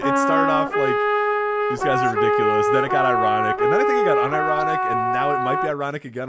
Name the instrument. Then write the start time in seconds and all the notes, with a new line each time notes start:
trombone
0.01 C#4
0.70 G#4
1.80 F#4
2.15 G#4
2.89 F#4
3.58 G#4
4.31 F#4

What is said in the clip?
It started off like these guys are ridiculous. Then it got ironic, and then I think it got unironic, and now it might be ironic again.